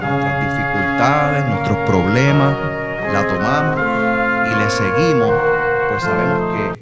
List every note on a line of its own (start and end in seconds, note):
0.00 0.77 C#3
0.00 3.01 C#4
0.00 1.51 G#4
0.00 2.25 F5
0.78 1.15 C#4
1.15 1.52 C4
1.52 1.85 A#3
1.52 3.02 A#4
1.85 2.22 G#3
2.26 3.02 F#3
2.26 3.76 D#5
3.02 3.77 G#3
3.02 4.89 C4
3.02 3.38 G#4
3.38 3.76 F#4
3.76 4.53 A3
3.76 5.27 F4
3.76 4.51 F5
4.51 5.27 A#3
4.51 5.26 C#5
4.89 6.00 A#3
5.27 6.01 D#3
5.27 6.01 F#4
5.27 6.75 C5
6.00 6.75 F3
6.00 6.75 A3
6.00 6.38 F4
6.38 6.75 D#4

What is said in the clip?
nuestras dificultades, nuestros problemas, la tomamos y le seguimos, pues sabemos que,